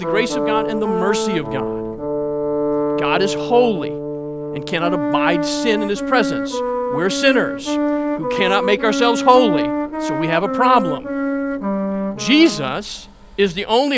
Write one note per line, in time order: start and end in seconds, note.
0.00 0.28 E3
0.28 0.82 D3
0.82 1.38 A3
1.41 1.96 A2
1.96 4.78 D3
4.78 5.91 D4
5.93 6.49 C#4
6.49 7.03 B3
7.03 7.60 C#4
7.64 8.20 D4
8.20 8.76 B3
8.76 9.32 C#4
9.32 9.89 D4
9.91 10.43 D#4
10.43 10.99 C4
11.03 11.60 C#4
11.60 12.15 G3
12.15 12.71 G#3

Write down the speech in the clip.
the grace of God and the mercy of God. God is holy and cannot abide sin in his presence. We're sinners who cannot make ourselves holy, so we have a problem. Jesus is the only